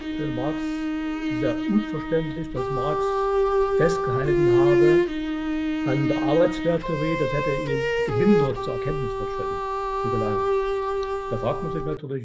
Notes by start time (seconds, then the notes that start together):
0.00 D#4
2.55 G4
4.25 F4
5.07 D#4
6.81 C5
7.66 A#4
8.08 G#4
8.55 G4